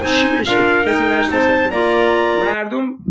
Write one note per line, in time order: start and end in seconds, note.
0.00 0.46 C4
0.00 0.42 D#4
0.00 0.43 C5
0.00 0.44 G#5
0.45 0.85 D4
0.45 0.84 F4
0.45 1.29 A#4
0.45 0.86 F5
0.84 1.69 D#4
0.84 1.27 D#4
0.84 1.28 G5
1.29 1.71 C4
1.29 1.70 C5
1.29 1.70 A5
1.70 2.54 A#3
1.70 2.54 F4
1.70 2.54 D5
1.70 2.54 A#5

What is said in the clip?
چی بشه؟ کسی نشناسته. مردم